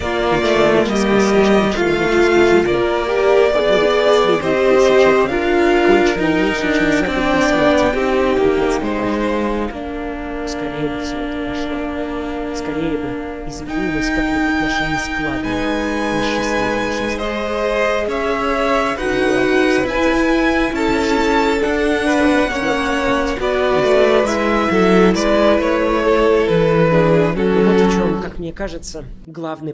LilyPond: <<
  \new Staff \with { instrumentName = "violin" } { \time 4/4 \tempo 4 = 68 d''4 dis''4 f''4 d''4~ | d''4 dis''4 f''4 g''4~ | g''2~ g''8 f''4.~ | f''2.~ f''8 g''8~ |
g''4. gis''2 dis''8~ | dis''8 e''4 fis''4 gis''4 a''8~ | a''8 fis''2 d''4 e''8~ | e''8 d''8 cis''4 b'4 a'4 | }
  \new Staff \with { instrumentName = "violin" } { \time 4/4 f'4 g'4 f'4 ais'4 | d''4 c''4 ais'2 | d''4 g'4 c''4 ais'4~ | ais'1~ |
ais'4. b'2 c''8~ | c''8 cis''4 b'2 a'8~ | a'4 b'8 cis''4 b'4. | a'8 b'4 a'4 gis'8 fis'4 | }
  \new Staff \with { instrumentName = "viola" } { \time 4/4 ais2 f'4. g'8 | gis'4 g'4 f'4 dis'4 | d'4 dis'2 d'4~ | d'2.~ d'8 dis'8~ |
dis'2.~ dis'8 gis'8~ | gis'4. fis'4 e'4.~ | e'8 d'4 cis'4 fis'4 e'8~ | e'2~ e'8 d'8 cis'4 | }
  \new Staff \with { instrumentName = "cello" } { \time 4/4 ais8 a8 g4 a4 ais4 | b4 c'4 d'4 dis'8 d'8 | c'8 b8 c'8 ais8 gis4 ais4~ | ais2.~ ais8 dis'8~ |
dis'4. gis2~ gis8~ | gis8 cis'4 dis'4 e'4 cis'8~ | cis'8 d'4 ais4 b8 a8 gis8 | fis8 gis8 a4 e4 fis4 | }
>>